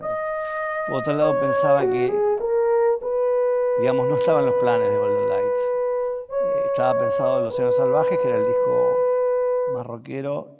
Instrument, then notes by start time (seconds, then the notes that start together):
horn
0.01 D#5
1.21 C#5
1.79 F#4
2.07 G#4
2.40 A#4
3.01 B4
6.29 C#5
7.50 B4